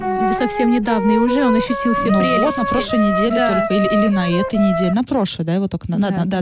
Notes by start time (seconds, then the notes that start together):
0.00 F#4
0.38 G#4
0.85 A#4
1.25 B4
1.67 C#5
2.08 D#5
2.45 C#5
2.87 D#5
3.29 E5
3.68 D#5
4.11 C#5
4.30 C5
4.52 E5